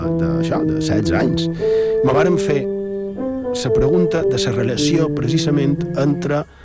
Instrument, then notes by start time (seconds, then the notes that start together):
tuba
0.00 E3
0.51 D#3
1.03 E3
1.59 A3
2.11 G3
3.17 C4
3.43 B3
3.66 A3
4.20 G3
4.75 D3
5.24 E3
5.77 F3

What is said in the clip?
de, això, de 16 anys, me varen fer la pregunta de la relació precisament entre